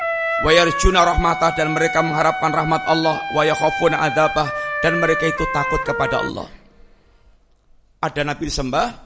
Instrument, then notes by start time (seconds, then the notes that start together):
trumpet
0.00 E5
0.46 C#5
0.92 F#5
3.02 G5
4.44 D5
5.37 C5
5.85 A#4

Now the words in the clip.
Wa yarjuna rahmatah dan mereka mengharapkan rahmat Allah wa yakhafuna adzabah dan mereka itu takut kepada Allah. Ada nabi sembah,